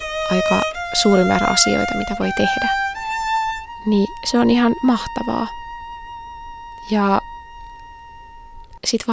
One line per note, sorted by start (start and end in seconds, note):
0.00 0.73 D#5
0.74 2.20 F5
2.22 2.94 G5
2.94 3.66 A5
3.66 8.78 A#5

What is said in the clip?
aika suuri määrä asioita, mitä voi tehdä. Niin se on ihan mahtavaa. Ja sitten